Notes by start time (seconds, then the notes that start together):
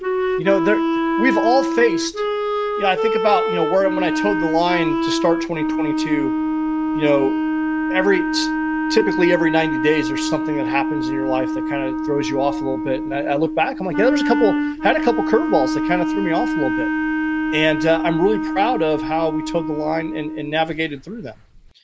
0.00 F#4
0.41 E4
2.13 G#4
2.93 A4
3.79 D#4
4.64 E4
5.50 D#4
13.91 D4
14.76 D#4